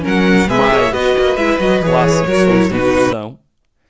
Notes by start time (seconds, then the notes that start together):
0.00 C#4 A#4
0.06 F#3 F#5
0.48 G#3 G#4 B4 E5
0.71 A#3 C#5
0.91 B3 F#4 B4 D#5
1.18 A#3
1.36 G#3 E4 E5
1.59 F#3 F#4 D#5
1.81 E3 G#4 C#5
2.26 F#3 F#4 A#4
2.49 E4
2.70 B2 D#4 F#4 B4